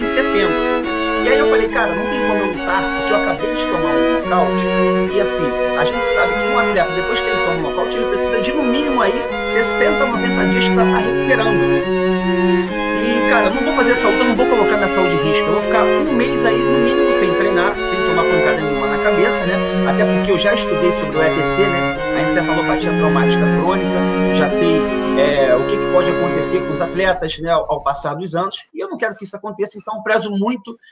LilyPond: <<
  \new Staff \with { instrumentName = "violin" } { \time 4/4 \tempo 4 = 71 e''4 fis''4 gis''4 fis''4 | dis''4 cis''4 dis''4 f''4 | fis''4 dis''2 f''4 | fis''8. gis''4~ gis''16 ais''4 gis''4 |
fis''4 f''4 dis''4 cis''4~ | cis''4 fis''4 f''4 dis''4~ | dis''4 f''4 fis''4 gis''4 | dis''2 cis''2 | }
  \new Staff \with { instrumentName = "violin" } { \time 4/4 gis'4 cis''8 a'8 b'4 cis''4 | b'4 ais'4 b'2 | cis''4 b'2. | ais'8. b'16 cis''2 c''4 |
ais'4 gis'8 cis''4 c''8 gis'4~ | gis'4 cis''8 c''8 cis''2 | c''4 cis''4 c''8 ais'8 gis'4 | ais'4 gis'8 fis'8 f'2 | }
  \new Staff \with { instrumentName = "viola" } { \time 4/4 e'2~ e'8 dis'8 cis'4 | dis'8 e'8 fis'2 gis'4 | fis'2. gis'4 | cis'8 fis'4 f'8 fis'8 f'8 dis'4 |
cis'8 dis'8 f'16 fis'16 gis'4 fis'8 f'4~ | f'4 fis'4 gis'4 ais'4 | gis'2 dis'4. cis'8~ | cis'4 c'4 gis2 | }
  \new Staff \with { instrumentName = "cello" } { \time 4/4 cis'8 b8 a4 gis4 ais4 | b4 fis4 b4 ais8 gis8 | ais4 b4 ais4 gis4 | fis4 cis4 fis4 gis4 |
ais8 c'8 cis'4 gis4 cis4 | b4 a4 gis4 fis4 | gis4 cis4 dis4 f4 | fis4 gis4 cis2 | }
>>